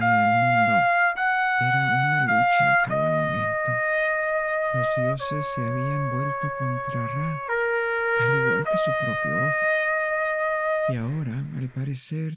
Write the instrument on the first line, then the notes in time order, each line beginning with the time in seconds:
trumpet
0.00 F5
1.16 F#5
2.28 F5
2.89 D#5
5.19 C#5
7.48 A#4
8.65 D#5